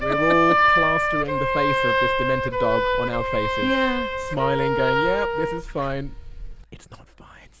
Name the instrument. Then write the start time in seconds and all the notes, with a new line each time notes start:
oboe
0.00 D5
1.27 C5
2.51 B4
3.11 C5
4.38 A#4